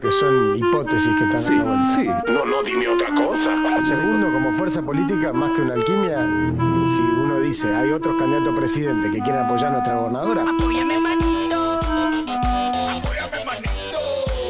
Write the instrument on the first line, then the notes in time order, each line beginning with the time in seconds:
clarinet
0.02 G4
0.58 F4
0.84 D#4
1.43 D4
1.63 C4
2.04 A#3
2.23 A#4
2.44 G#4
2.67 F#4
2.84 F4
3.06 D4
3.29 D#4
4.88 C#4
5.08 D#4
5.30 E4
5.72 A4
6.11 D#4
6.56 E4
7.55 D#4
7.98 E4
8.81 D#4
9.15 B3
10.21 E4
11.83 D#4
12.24 B3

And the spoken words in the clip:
que son hipótesis que están Sí, dando vuelta. sí. No, no, dime otra cosa. Segundo, como fuerza política, más que una alquimia, si uno dice hay otros candidatos a presidente que quieren apoyar a nuestra gobernadora, Apóyame, manito. Apóyame, manito.